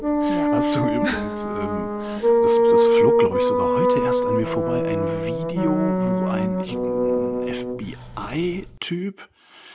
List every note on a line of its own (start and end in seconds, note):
0.00 1.10 D4
1.10 2.21 G#3
2.21 3.29 A#3
3.29 4.40 B3
4.42 5.53 E3
5.55 6.66 F#3
6.66 7.77 B2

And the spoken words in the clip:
Ja. Hast du übrigens, ähm, das, das flog, glaube ich, sogar heute erst an mir vorbei, ein Video, wo ein, FBI-Typ